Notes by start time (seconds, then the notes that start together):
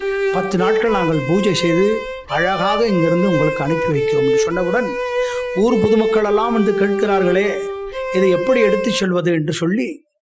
0.00 G4
0.57 A4
0.86 B4
1.11 C5
2.28 D5
2.86 C5
3.65 B4
3.93 A4
4.50 B4
5.68 A4
6.26 G4
7.92 C5